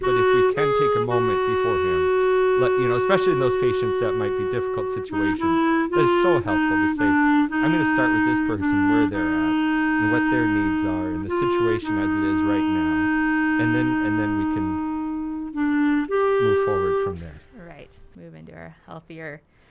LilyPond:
\new Staff \with { instrumentName = "clarinet" } { \time 4/4 \tempo 4 = 112 fis'4 gis'4 fis'2~ | fis'1~ | fis'4. dis'8 e'4 f'4 | dis'4 d'4 dis'2 |
d'4 dis'2.~ | dis'4 f'4 dis'2~ | dis'1~ | dis'4 d'4 g'2 | }